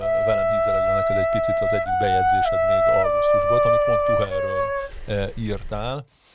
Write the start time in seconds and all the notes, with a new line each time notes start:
0.00 E5
1.85 F#5
2.45 E5
3.03 D5
4.28 C#5